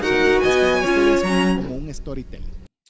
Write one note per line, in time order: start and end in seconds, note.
0.00 0.41 D#4
0.00 0.84 F#4
0.00 0.43 A#4
0.00 0.40 F#5
0.40 0.83 B3
0.40 0.80 D#5
0.40 1.21 G#5
0.80 1.22 C#4
0.80 1.25 F4
0.80 1.61 C#5
1.22 1.63 F#3
1.22 1.67 C#4
1.22 1.63 A#5